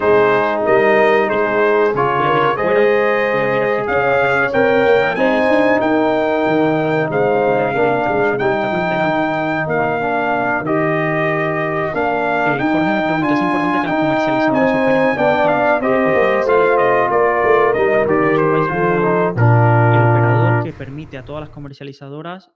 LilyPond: <<
  \new Staff \with { instrumentName = "trumpet" } { \time 4/4 \tempo 4 = 93 c''4 dis''4 c''4 cis''4 | dis''2 f''4 g''4 | gis''4 g''2 f''4~ | f''4 g''2 f''4~ |
f''8 dis''2 f''4 g''8~ | g''8 gis''4 g''4 gis''4 g''8 | f''8 dis''4 f''8 dis''8 d''4 dis''8 | d''8 c''4. ais'2 | }
  \new Staff \with { instrumentName = "horn" } { \time 4/4 gis'4 ais'4 gis'4. ais'8 | c''2 cis''2 | c''4 ais'2 c''4 | ais'1~ |
ais'1~ | ais'2~ ais'8 c''4 d''8~ | d''8 c''2 ais'4.~ | ais'4 a'4 f'2 | }
  \new Staff \with { instrumentName = "trombone" } { \time 4/4 dis'2. f'4 | gis'2. ais'4 | dis'1 | d'4 dis'2~ dis'8 d'8~ |
d'8 g'2 d'4 dis'8~ | dis'8 f'4 dis'2 d'8~ | d'8 g'4 f'2 dis'8 | g'4 f'8 dis'8 d'2 | }
  \new Staff \with { instrumentName = "tuba" } { \time 4/4 gis4 g4 gis4 cis4 | gis2 cis'4 c'8 ais8 | c'8 d'8 dis'4 dis4 gis4 | ais8 gis8 g8 f8 dis4 ais4~ |
ais8 dis2 ais4 dis'8~ | dis'8 d'4 dis'4 c'4 b8~ | b8 c'8 ais8 a4 ais8 a8 g8 | dis4 f4 ais,2 | }
>>